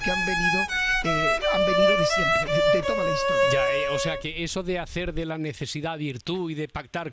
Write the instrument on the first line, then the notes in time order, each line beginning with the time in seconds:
violin
0.00 G#5
0.68 F#5
1.05 E5
1.41 D5
2.09 E5
2.46 D5
2.82 C#5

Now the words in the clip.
que han venido, eh, han venido de siempre, de, toda la historia? Ya, eh, o sea que eso de hacer de la necesidad virtud y de pactar